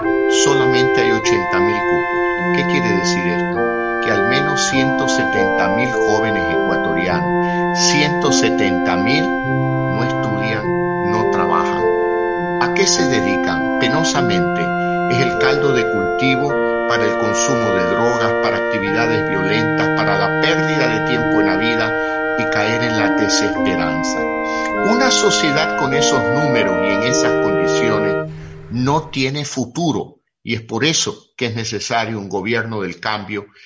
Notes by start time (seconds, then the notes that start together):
0.00 E4 G4 C5 G5
1.21 F4 A5
2.37 F3
3.54 A#3 D5 G5
4.12 G3
4.71 C4 E4 C5
5.30 A#3 D4
5.91 A3 E4
6.50 G3
7.07 F3 F4 A5
8.25 C4 G5
9.43 C3 E4
10.61 F3 F4 A5
11.18 G3
11.78 A3
12.37 F3
12.94 C4 G5
13.55 E4
14.13 F3 F4 F5
15.35 A3
16.46 A#3 A#4 D5
18.84 D#3 D#4 G5
21.21 D#4
22.95 D4
23.55 C4 C5
24.14 A#3
24.72 G#3 F5
25.88 A#3 D4 A#4
26.50 D#5
27.06 D#3 G4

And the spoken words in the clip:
solamente hay 80 mil cupos. ¿Qué quiere decir esto? Que al menos 170 mil jóvenes ecuatorianos, 170 mil no estudian, no trabajan. ¿A qué se dedican? Penosamente. Es el caldo de cultivo para el consumo de drogas, para actividades violentas, para la pérdida de tiempo en la vida y caer en la desesperanza. Una sociedad con esos números y en esas condiciones no tiene futuro y es por eso que es necesario un gobierno del cambio